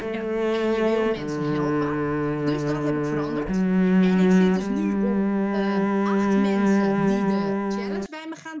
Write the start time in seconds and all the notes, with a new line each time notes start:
0.00 A3
1.15 D3
3.48 F#3
4.59 G3